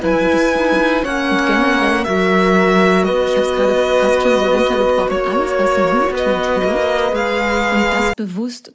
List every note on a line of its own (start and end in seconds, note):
0.00 0.51 E4
0.00 1.03 E4
0.00 1.03 B4
0.00 1.04 G#5
0.53 1.03 D#4
1.03 2.06 A#3
1.03 2.05 C#4
1.03 2.04 C#5
1.03 2.04 F#5
2.04 3.08 F#3
2.04 7.11 F#4
2.04 3.05 A#4
2.04 3.04 E5
3.04 5.07 B3
3.04 5.09 B4
3.04 5.07 D#5
5.07 6.08 A#3
5.07 6.10 C#5
5.07 6.12 C#5
6.10 6.61 B3
6.10 8.14 B4
6.10 7.14 D#5
6.64 7.12 A#3
7.11 8.13 G#3
7.11 8.12 G#4
7.11 8.14 F5